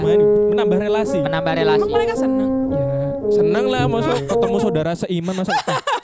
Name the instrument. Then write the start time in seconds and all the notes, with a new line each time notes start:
tuba
0.00 G#3
1.06 C#4
1.58 G#3
1.91 A#3
2.15 C4
2.69 C#4
3.21 G#3
3.78 C#3
4.30 A#3